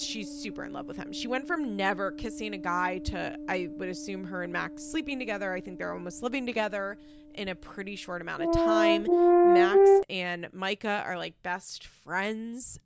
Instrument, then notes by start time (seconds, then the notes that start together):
horn
0.00 D4
8.38 E4
9.06 F4
9.70 G4